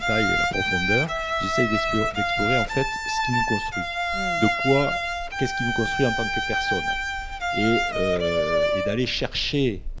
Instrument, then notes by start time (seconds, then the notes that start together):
violin
0.00 F5
0.52 G5
1.08 E5
2.14 F5
2.68 A5
3.71 F5
5.31 G5
7.39 F5
7.92 D#5
8.19 D5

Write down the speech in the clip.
et, et, la profondeur, j'essaye d'explorer en fait ce qui nous construit. Hmm. De quoi, qu'est-ce qui nous construit en tant que personne et, euh, et d'aller chercher.